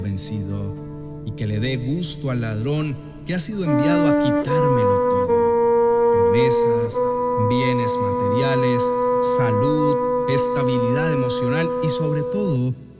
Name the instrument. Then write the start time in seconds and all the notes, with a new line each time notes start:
bassoon
0.00 D3
3.64 D4
4.46 B3
5.26 A#3
6.91 B3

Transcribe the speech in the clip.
vencido y que le dé gusto al ladrón que ha sido enviado a quitármelo todo. Promesas, bienes materiales, salud, estabilidad emocional y sobre todo,